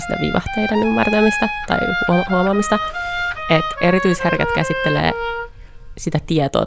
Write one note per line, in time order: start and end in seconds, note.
0.00 0.42 F5
0.45 0.73 G5
0.73 0.83 A#5
0.83 1.67 G#5
1.69 2.11 F5
2.11 2.28 G5
2.28 2.49 F5
2.52 2.93 D#5
2.93 3.34 F5
3.35 3.76 D#5
3.76 4.17 C#5
4.18 4.38 C5
4.38 4.59 A#4
4.60 5.01 C5
5.05 5.46 A#4